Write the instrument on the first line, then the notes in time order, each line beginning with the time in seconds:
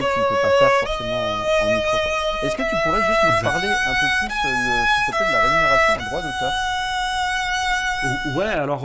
violin
0.00 C#5
0.85 D#5
2.59 E5
3.43 F#5
4.29 G#5
5.12 E5
5.99 F#5